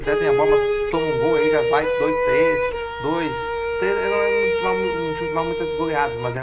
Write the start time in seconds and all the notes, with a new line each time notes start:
0.04 G#4
0.92 A#4
1.81 B4
2.71 A#4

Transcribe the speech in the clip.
até tem a bola, mas toma um gol aí já vai 2, 3, 2, não é um time que toma muitas goleadas, mas é